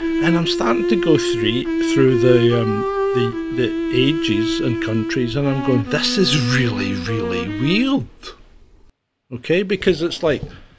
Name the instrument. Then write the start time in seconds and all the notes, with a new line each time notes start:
viola
0.00 E4
0.41 F4
1.65 E4
2.08 F4
2.49 G4
3.31 E4
5.42 C#4
5.84 B3
7.06 A#3
7.46 D#4